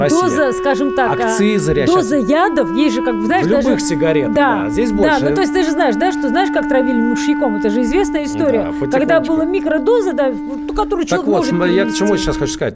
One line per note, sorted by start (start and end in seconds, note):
0.00 2.39 F#4
2.39 3.59 E4
3.61 11.38 D4
11.38 12.58 D#4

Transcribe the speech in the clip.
России. доза, скажем так, а, Акцизы ряд- доза ядов, есть же, как бы, знаешь, В любых даже- сигаретах, да. Здесь Да, больше. ну, то есть, ты же знаешь, да, что знаешь, как травили мышьяком, это же известная история. Да, Когда была микродоза, да, ту, которую Так человек вот, может смотри, я к перенести. чему сейчас хочу сказать.